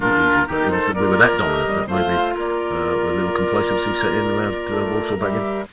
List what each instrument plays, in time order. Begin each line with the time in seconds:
0.00 bassoon A#3, clarinet D4, oboe F4, flute A#4
0.45 bassoon D#3, clarinet D#4, oboe G4
0.69 oboe A4, flute C5
0.93 bassoon A#3, clarinet F4, oboe A#4, flute D5
1.40 bassoon A3, clarinet G4, flute D#5
1.66 bassoon G3
1.87 bassoon A3, clarinet F4, oboe C5, flute F5
2.35 bassoon A#3, oboe A#4, flute D5
4.70 bassoon A3
5.18 bassoon G3, clarinet G4, flute E5